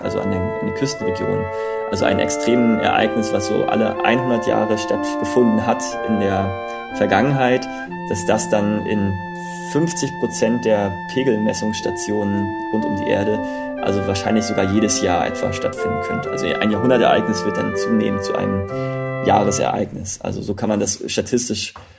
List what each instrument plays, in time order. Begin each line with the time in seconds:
0.00 tuba C#4, trombone E4, horn A4, trumpet E5
0.97 tuba A3, trombone A4, horn C#5
1.97 tuba D4, horn D5, trumpet F5
2.95 tuba E4, trombone G4, horn C5, trumpet G5
3.94 trombone F4, tuba F4, trumpet A5
4.46 tuba E4
4.90 tuba D4, horn D5
5.41 tuba C4
5.91 tuba A#3, trumpet G5
6.87 tuba C4, trombone E4, horn C5
7.85 tuba F3, trombone F4, trumpet A5
11.82 tuba F4
12.30 tuba E4
12.78 tuba D4, horn D5
13.31 tuba C4
13.77 tuba B3, trombone G4, trumpet G5
14.24 trumpet F5
14.75 tuba C4, horn C5, trumpet E5
15.25 tuba B3
15.75 tuba A3, trombone F4, trumpet F5
16.22 tuba G3, trombone G4, trumpet E5
16.70 tuba F3, trombone A4, trumpet D5
17.69 tuba G3, trombone G4, horn B4
18.67 tuba C3, horn C5, trumpet E5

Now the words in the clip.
also an den, den Küstenregionen, also ein extremen Ereignis, was so alle 100 Jahre stattgefunden hat in der Vergangenheit, dass das dann in 50 Prozent der Pegelmessungsstationen rund um die Erde, also wahrscheinlich sogar jedes Jahr etwa stattfinden könnte. Also ein Jahrhundertereignis wird dann zunehmend zu einem Jahresereignis. Also so kann man das statistisch